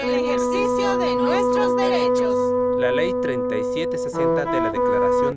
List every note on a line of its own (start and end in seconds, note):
0.00 4.12 B3
4.12 4.41 E3
4.44 4.73 E4
4.73 5.32 B3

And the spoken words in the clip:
el ejercicio de nuestros derechos. La Ley 3760 de la Declaración